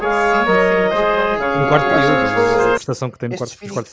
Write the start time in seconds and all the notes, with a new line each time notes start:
0.00 G#3 G#4 C#5 F5
0.45 F#3 A#4 D#5
0.90 G#3 G#4 C5
1.37 C#3 C#5 F5
1.86 C#4
2.06 C4
2.34 A#3
2.57 C5